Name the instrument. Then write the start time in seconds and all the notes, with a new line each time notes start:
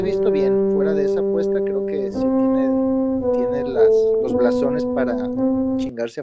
tuba
0.00 G3
2.14 C4
3.21 B3
3.73 A3
4.29 B3
5.36 C4